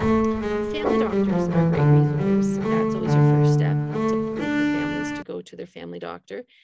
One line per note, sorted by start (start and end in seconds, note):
0.00 0.41 A3
0.41 0.84 G#3
0.88 1.10 A3
1.10 1.30 G3
1.30 1.52 F3
1.52 1.74 E3
1.76 2.18 D3
2.18 2.62 G3
2.63 3.06 A3
3.06 3.93 D3
3.93 4.37 A3
4.39 5.22 D4